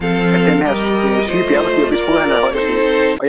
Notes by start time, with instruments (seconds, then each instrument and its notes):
0.00 cello F3, viola C4, violin A4 F5
0.63 cello G3, viola G4, violin A#4 D#5
1.25 cello A3, viola F4, violin C5
1.91 cello A#3, violin A#4 D5
2.52 cello C4, viola D#4, violin A4 C5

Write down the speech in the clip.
at den her syge bjergbestiger, vi troede, han havde højdesyge. Og